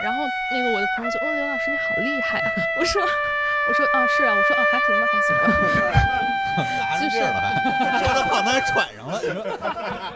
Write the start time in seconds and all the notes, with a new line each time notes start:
0.00 F#5
1.03 E5
2.95 D5
5.91 G5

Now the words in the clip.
然后那个我的朋友就问刘老师你好厉害啊， 我说我说啊是啊，我说啊还行吧还行吧，拿上劲了还，说他胖他还喘上了，你说。